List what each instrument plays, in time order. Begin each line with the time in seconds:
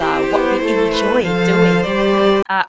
0.00 cello C4, viola E4, violin G4 C5
0.30 cello B3
0.59 cello A3, violin A4
0.91 violin B4
1.23 cello F3, viola A4, violin C5 F5
1.83 cello G3, viola G4, violin D5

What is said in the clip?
are, what we enjoy doing. Mm-hmm. Uh,